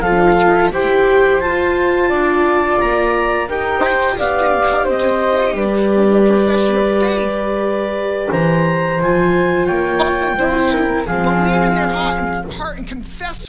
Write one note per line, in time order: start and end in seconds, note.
0.00 0.69 F3
0.00 0.72 F4
0.00 0.71 A4
0.00 0.69 F5
0.72 1.41 E4
0.72 1.41 G4
0.72 2.09 C5
0.72 1.40 G5
1.40 2.09 F4
1.40 3.48 F4
1.40 2.78 A5
2.09 2.78 D4
2.09 3.47 D5
2.79 3.48 A#3
2.79 3.48 A#5
3.48 4.17 D#4
3.48 9.01 G4
3.48 3.78 A#4
3.48 4.18 G5
3.78 4.13 C5
4.18 4.85 B3
4.18 4.84 D5
4.18 4.87 F5
4.84 5.52 C4
4.84 5.53 C5
4.84 5.57 D#5
5.52 8.28 G3
5.52 8.30 B4
5.52 8.32 D5
8.30 9.00 E3
8.30 9.66 C5
8.30 9.01 A#5
9.00 9.69 F3
9.00 10.38 F4
9.00 9.65 G#5
9.65 10.37 A#3
9.65 10.35 C#5
9.65 11.03 G5
10.37 11.06 C4
10.37 11.07 E4
10.37 10.71 C5
10.71 11.06 A#4
11.06 12.44 F3
11.06 12.45 C4
11.06 12.44 G#4
11.06 12.44 F5